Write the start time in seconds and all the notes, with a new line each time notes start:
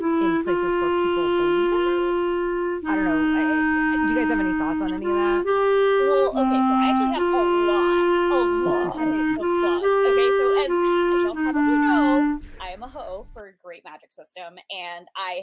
0.00 E4
0.44 F4
2.82 D#4
5.01 F4
5.44 G4
6.31 C4
7.16 F4
8.94 D#4
9.39 F4
9.80 G4
10.66 F4
11.32 D#4
11.52 D4